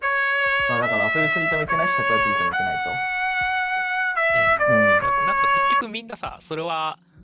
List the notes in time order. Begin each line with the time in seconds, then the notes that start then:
0.02 C#5
0.82 E5
1.68 C#5
2.52 F#5
4.16 E5
4.58 D5
5.01 C#5